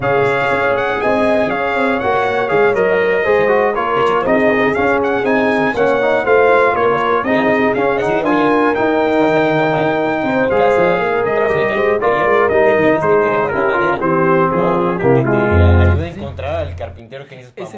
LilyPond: <<
  \new Staff \with { instrumentName = "trumpet" } { \time 4/4 \tempo 4 = 120 f''4. fis''8 gis''4 f''4 | fis''4 f''8 dis''2 cis''8~ | cis''8 dis''4 f''8 fis''8 gis''4 fis''8~ | fis''8 f''4 cis''4 dis''4 f''8 |
fis''8 gis''4 g''2~ g''8~ | g''4 f''4. dis''4. | d''4 dis''4 c''4 ais'4 | c''4 gis'4 g'8 f'4. | }
  \new Staff \with { instrumentName = "horn" } { \time 4/4 cis''2 dis''4 cis''4~ | cis''2~ cis''8 c''4 ais'8~ | ais'8 gis'2. cis''8~ | cis''8 c''4 ais'4 gis'4.~ |
gis'8 ais'2.~ ais'8~ | ais'8 c''4. ais'4. c''8 | ais'2 gis'4 g'8 f'8 | g'4 f'4 e'4 c'4 | }
  \new Staff \with { instrumentName = "trombone" } { \time 4/4 gis'1 | fis'4 gis'8 ais'4 gis'8 fis'8 f'8~ | f'8 dis'4 cis'4 dis'4 cis'8 | dis'8 f'2 dis'4 cis'8 |
dis'8 f'4 dis'2~ dis'8~ | dis'4 gis'2 g'4 | f'4 dis'2 e'8 f'8 | c'2 ais8 gis4. | }
  \new Staff \with { instrumentName = "tuba" } { \time 4/4 cis4 cis'4 c'4 cis'8 c'8 | ais4 gis8 fis4 gis4 ais8~ | ais8 c'4 cis'4 c'4 ais8~ | ais8 a4 ais4 c'4 cis'8~ |
cis'8 d'4 dis'4 dis4 dis'8~ | dis'8 c'8 gis8 f8 ais8 gis8 g8 gis8 | ais8 gis8 g8 dis8 gis4 cis'4 | e4 f4 c4 f,4 | }
>>